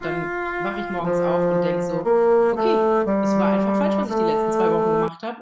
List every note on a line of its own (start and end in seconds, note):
0.00 1.02 F4
1.03 2.03 F3
2.03 2.54 A#3
2.55 3.05 A3
3.05 4.07 G3
4.08 5.08 A3